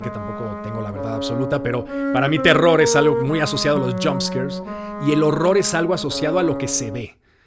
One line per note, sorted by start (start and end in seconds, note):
0.00 0.93 G#3
0.93 1.86 C#3
1.86 2.33 C#4
2.34 2.78 C4
2.78 3.25 A#3
3.26 3.72 G#3
3.72 4.64 F#3
4.64 6.05 G#3
6.08 7.01 C#3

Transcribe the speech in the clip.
que tampoco tengo la verdad absoluta, pero para mí terror es algo muy asociado a los jumpscares y el horror es algo asociado a lo que se ve